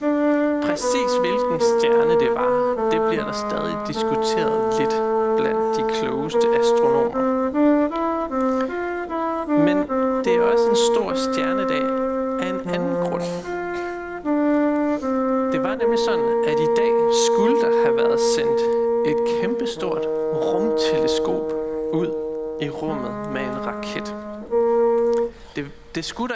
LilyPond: \new Staff \with { instrumentName = "bassoon" } { \time 4/4 \tempo 4 = 76 d'4 b4 ais4 b8 a8 | gis4 a2. | ais4 c'8 d'8 e'8 c'8 f'8 e'8 | d'8 c'8 ais4 c'2 |
f4 f'4 d'4 c'4 | ais1~ | ais4 dis2.~ | dis4 gis2 ais4 | }